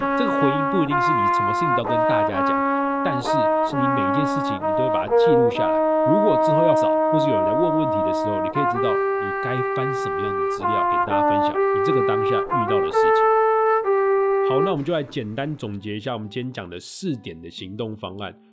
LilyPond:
\new Staff \with { instrumentName = "trombone" } { \time 4/4 \tempo 4 = 130 cis'2 f'2 | dis'4 cis'2 dis'4 | cis'2 dis'4 ais4 | dis'1~ |
dis'2~ dis'8 f'8 g'4~ | g'2. f'4 | d'4 g'2 f'8 g'8 | a'2 g'2 | }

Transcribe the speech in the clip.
这个回应不一定是你什么事情都要跟大家讲，但是是你每一件事情你都会把它记录下来。如果之后要找，或是有人来问问题的时候，你可以知道你该翻什么样的资料给大家分享你这个当下遇到的事情。好，那我们就来简单总结一下我们今天讲的四点的行动方案。